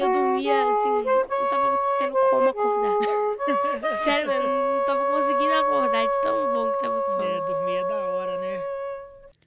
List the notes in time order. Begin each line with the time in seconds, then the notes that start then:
0.00 F#4
0.43 G#4
1.04 C5
1.28 C#5
2.11 C5
2.53 G#4
3.36 C#5
3.81 D#5
4.23 C#5